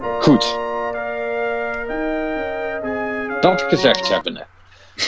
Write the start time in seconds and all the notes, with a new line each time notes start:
0.00 A#3 F4 D5 A#5
0.93 A#4 F5
1.86 D#4 D#5 G5
2.35 C#4
2.82 C4 G#4 G#5
3.28 C#4 C#5 F5
3.74 F#3 F#4 A#5
4.02 F4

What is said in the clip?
goed. Dat gezegd hebbende.